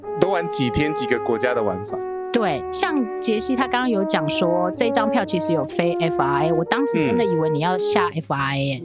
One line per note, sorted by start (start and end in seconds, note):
0.02 1.88 G#4
1.88 3.79 F#4
3.83 4.75 D#4
4.75 5.21 C#4
5.21 5.69 D#4
5.71 6.65 F4
6.65 7.61 A#4
7.62 8.10 G#4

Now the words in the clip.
多玩几天几个国家的玩法。对，像杰西他刚刚有讲说，这张票其实有飞 FRA，我当时真的以为你要下 FRA。